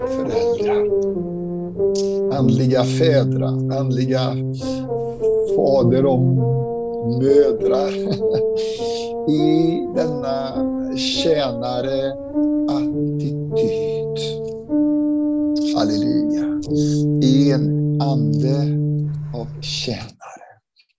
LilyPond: \new Staff \with { instrumentName = "tuba" } { \time 4/4 \tempo 4 = 101 c'8 ais8 gis8 g8 f4 g4 | c2.~ c8. c'16~ | c'16 ais8 a8 g8 f4 ais4~ ais16~ | ais16 a8 g4 a4 ais4 f'16~ |
f'8. b4 c'4 cis'4~ cis'16~ | cis'8. d'4 d4 a4~ a16~ | a8. d'2.~ d'16 | d1 | }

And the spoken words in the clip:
föräldrar. Andliga fädrar, andliga fader och mödrar. I denna tjänare attityd. Halleluja. I En ande av tjänare.